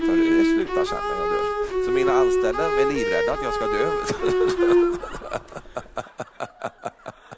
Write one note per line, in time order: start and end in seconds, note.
0.00 0.62 E4
0.67 0.86 F#4
0.86 1.68 G#4
1.70 2.53 F#4
2.53 2.94 G#4
2.95 3.33 A#4
3.33 4.16 G#4
4.19 4.56 F#4
4.56 4.97 F4